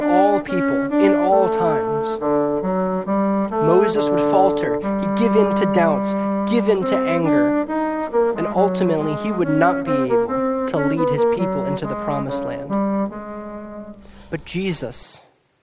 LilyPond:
\new Staff \with { instrumentName = "bassoon" } { \time 4/4 \tempo 4 = 137 d'4 cis'4 d'4 a4~ | a4 d4 fis4 g4 | a4 d2 g4~ | g2.~ g8 c'8~ |
c'8 d'4 dis'4 ais8 gis8 fis8~ | fis8 gis4 cis'4 c'8 ais8 c'8~ | c'8 cis'8 b8 ais8 fis4 gis4 | cis4 g4 gis2 | }